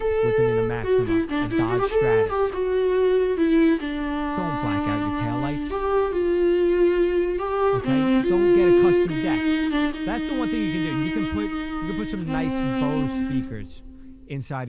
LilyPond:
\new Staff \with { instrumentName = "viola" } { \time 4/4 \tempo 4 = 142 a'2 fis'8 e'8 d'8 e'8 | fis'16 g'16 a'4 g'8 fis'2 | e'4 d'2.~ | d'4. g'4 f'4.~ |
f'4. g'4 c'4 f'8~ | f'4. dis'4. d'8 dis'8~ | dis'1~ | dis'4 c'2. | }